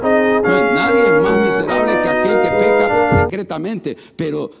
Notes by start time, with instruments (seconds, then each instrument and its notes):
0.00 tuba C4, trombone D#4, horn G#4, trumpet D#5
0.43 trombone C#4, tuba C#4, trumpet F5
0.85 tuba A#3, horn A#4
1.24 tuba F#3, trumpet F#5
1.66 tuba B3, trombone D#4, horn F#4, trumpet D#5
1.84 horn F4, trumpet D5
2.07 horn F#4, trumpet D#5
2.28 tuba A#3, trumpet F5
2.50 tuba G#3, horn B4
2.87 tuba A#3, trombone D4, horn A#4
3.08 horn G#4